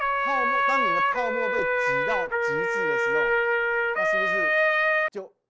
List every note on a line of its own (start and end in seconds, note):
0.00 1.13 C#5
1.14 2.27 B4
2.31 3.95 A#4
3.95 5.08 D#5